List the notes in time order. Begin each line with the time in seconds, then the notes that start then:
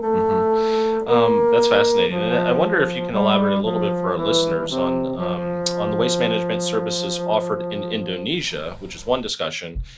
0.00 A3
1.07 A#3
2.09 F3
3.12 G3
3.63 F3
4.16 E3
4.69 C3
5.18 F3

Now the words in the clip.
Mm-hmm. Um, that's fascinating, and I wonder if you can elaborate a little bit for our listeners on um, on the waste management services offered in Indonesia, which is one discussion,